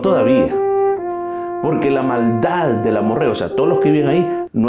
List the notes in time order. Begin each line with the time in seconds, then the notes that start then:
0.01 C4
0.48 G4
0.97 F4
3.49 G4
3.98 F4